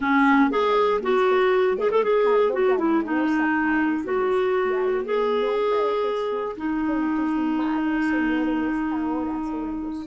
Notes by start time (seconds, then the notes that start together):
0.00 C#4
0.50 G#4
1.02 F#4
1.77 G#4
1.90 A4
2.03 G#4
2.52 F#4
2.78 E4
3.04 D#4
4.03 F#4
5.04 G#4
6.56 D#4